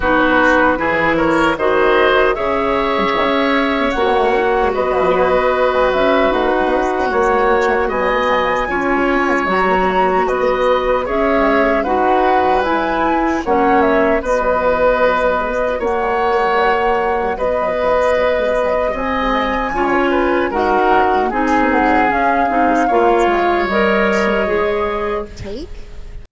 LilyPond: <<
  \new Staff \with { instrumentName = "flute" } { \time 4/4 \tempo 4 = 76 b'4. cis''8 dis''4 e''4~ | e''4 fis''4 dis''4. e''8 | fis''2 gis''2 | ais''4 b'4 e''4 fis''4 |
gis''4 fis''8 e''8 dis''2 | fis''2 dis''2 | gis''2 fis''4 gis''8 fis''8 | f''2 dis''2 | }
  \new Staff \with { instrumentName = "oboe" } { \time 4/4 fis'4 gis'8 ais'8 c''4 cis''4~ | cis''2 b'2~ | b'4 cis''4 dis''4 cis''4~ | cis''4 dis''4 cis''4 b'4~ |
b'4 cis''4 b'2 | cis''2 b'2 | dis''4 cis''8 b'8 ais'4 gis'4~ | gis'4 cis''2. | }
  \new Staff \with { instrumentName = "clarinet" } { \time 4/4 dis'4 e'4 fis'4 gis'4~ | gis'4 fis'2.~ | fis'2. f'4 | fis'2 gis'4 fis'4 |
e'4 cis'4 fis'2~ | fis'1~ | fis'4 f'4 fis'4 dis'4 | cis'8 dis'8 f'4 ais'4 gis'4 | }
  \new Staff \with { instrumentName = "bassoon" } { \time 4/4 b4 e4 dis4 cis4 | cis'4 ais4 b4. cis'8 | dis'4 ais4 b4 cis'4 | fis4 b4 cis'4 dis'4 |
e'4 ais4 b2 | ais2 b2 | c'4 cis'4 dis'4 c'4 | cis'8 c'8 ais8 gis8 g4 gis4 | }
>>